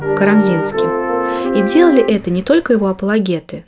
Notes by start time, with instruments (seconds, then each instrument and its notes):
0.00 tuba G3, trombone D4, horn G4, trumpet A#4
0.72 tuba A3, trombone C4, horn F4, trumpet A4
1.07 tuba A#3
1.43 tuba C4, trumpet G4